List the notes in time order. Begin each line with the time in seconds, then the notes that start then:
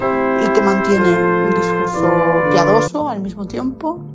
0.00 C4 E4 G4 C5
0.95 F3 F4 A4
1.93 E3 B4 D5
2.43 D3